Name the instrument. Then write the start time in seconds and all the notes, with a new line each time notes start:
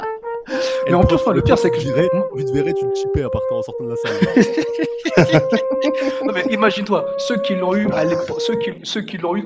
horn
0.00 A4
0.22 A#4
0.48 C5
1.38 A#4
1.84 C5
2.30 G4
3.23 C5
3.70 A#4
5.07 C5
6.91 C#5
7.84 C5
8.28 A#4